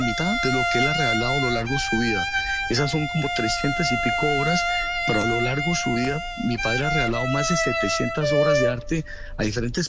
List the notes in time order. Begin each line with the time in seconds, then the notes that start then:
0.00 F5
1.66 G5
2.75 F5
6.57 G5
6.82 F5
7.13 E5
8.20 D5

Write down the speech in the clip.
mitad de lo que él ha regalado a lo largo de su vida. Esas son como 300 y pico obras, pero a lo largo de su vida mi padre ha regalado más de 700 obras de arte a diferentes